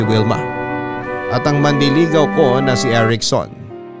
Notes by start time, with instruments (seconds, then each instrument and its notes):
0.00 double bass B2, saxophone D4, flute F#4, trumpet B4
1.02 double bass B3, saxophone F#4, flute B4, trumpet D5
1.58 double bass A3
2.06 double bass G3, saxophone G4
2.59 flute C#5, trumpet E5